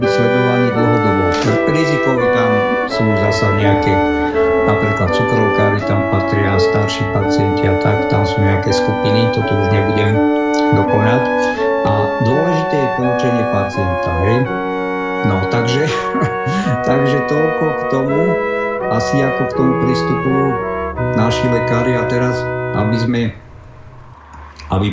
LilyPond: <<
  \new Staff \with { instrumentName = "trumpet" } { \time 4/4 \tempo 4 = 83 g''4 fis''4 e''4 d''4 | e''4 fis''4 e''4 d''4 | e''2 fis''2 | g''2 fis''4 gis''4 |
a''2 gis''2 | fis''2 cis''4 dis''4~ | dis''4 e''4 dis''4 cis''4~ | cis''4 b'2. | }
  \new Staff \with { instrumentName = "horn" } { \time 4/4 d''2 b'2 | a'2. g'4 | e'4 a'2. | b'4 a'2 b'4 |
cis''2 d''4 cis''8 b'8 | ais'2. b'4~ | b'1 | ais'4 fis'2. | }
  \new Staff \with { instrumentName = "trombone" } { \time 4/4 b'4 a'4 g'4 fis'4 | e'4 d'4 cis'4 d'4 | cis'2 d'2~ | d'4 e'4 d'2 |
cis'4 fis'2 f'4 | cis'2 fis'2~ | fis'4 e'4 fis'4 gis'4 | fis'8 e'8 dis'2. | }
  \new Staff \with { instrumentName = "tuba" } { \time 4/4 g4 d'4 e'4 b4 | cis'4 d'4 a4 b4 | cis'4 a4 d'4 cis'4 | b4 cis'4 d'4 b4 |
a8 gis8 fis4 b4 cis'4 | fis2. b4 | ais4 gis4 fis4 e4 | fis4 b,2. | }
>>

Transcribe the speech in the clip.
byť sledovaní dlhodobo. Rizikoví tam sú zasa nejaké napríklad cukrovkári tam patria, starší pacienti a tak, tam sú nejaké skupiny, to tu už nebudem doplňať. A dôležité je poučenie pacienta, hej? No, takže, takže toľko k tomu, asi ako k tomu pristupujú naši lekári a teraz, aby sme, aby